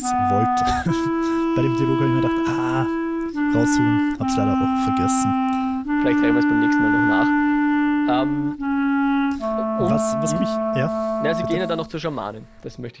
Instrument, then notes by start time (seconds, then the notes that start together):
clarinet
0.00 B3
0.85 E4
3.33 D4
4.19 C4
5.84 D4
8.58 C#4
9.38 A3